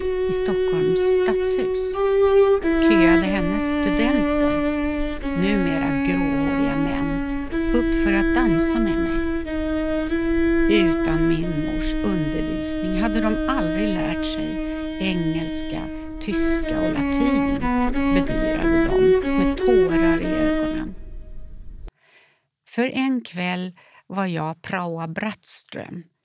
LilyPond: \new Staff \with { instrumentName = "viola" } { \time 4/4 \tempo 4 = 92 fis'2. g'4 | e'4 d'2. | cis'2.~ cis'8 e'8~ | e'2~ e'8 dis'4 e'8~ |
e'4. dis'2~ dis'8~ | dis'1~ | dis'4 e'8 dis'8 cis'4 b8 cis'8 | dis'8 e'8 fis'8 cis'8 fis'8 e'8 dis'4 | }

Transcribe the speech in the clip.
i Stockholms stadshus köade hennes studenter, numera gråhåriga män, upp för att dansa med mig. Utan min mors undervisning hade de aldrig lärt sig engelska, tyska och latin, bedyrade de med tårar i ögonen. För en kväll var jag Praoa Brattström,